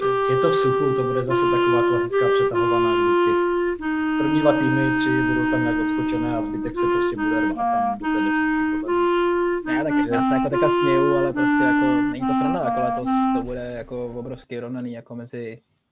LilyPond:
\new Staff \with { instrumentName = "clarinet" } { \time 4/4 \tempo 4 = 143 g'2. f'4~ | f'4 g'4 f'2~ | f'4 dis'2.~ | dis'1 |
f'4 dis'4 ais4 dis'4~ | dis'4 f'2 dis'8 d'8 | c'4 f'2 d'4~ | d'4 c'4 ais4 c'4 | }